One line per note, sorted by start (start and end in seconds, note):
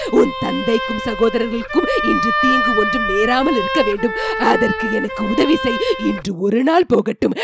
0.00 1.68 C5
1.68 3.38 D5
3.38 3.95 C5
3.97 5.07 A4
5.07 6.21 C5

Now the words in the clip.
உன் தந்தைக்கும் சகோதரர்களுக்கும் இன்று தீங்கு ஒன்றும் நேராமல் இருக்க வேண்டும். அதற்கு எனக்கு உதவி செய். இன்று ஒரு நாள் போகட்டும்.